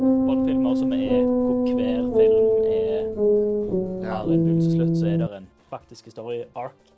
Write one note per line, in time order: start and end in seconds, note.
0.00 1.05 C4
1.08 2.11 B3
2.11 3.15 A3
3.15 3.68 G#3
3.70 4.22 F#3
4.25 5.27 E3